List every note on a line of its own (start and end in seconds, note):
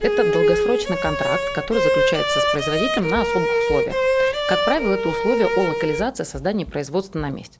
0.00 0.84 G#4
0.84 1.70 C#5
1.71 2.13 C5
2.13 2.56 D5
2.58 3.01 D#5
3.01 3.87 A#4
3.90 4.33 C5
4.33 4.76 D5
4.76 6.03 A#4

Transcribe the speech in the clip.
Это долгосрочный контракт, который заключается с производителем на особых условиях. Как правило, это условия о локализации создания производства на месте.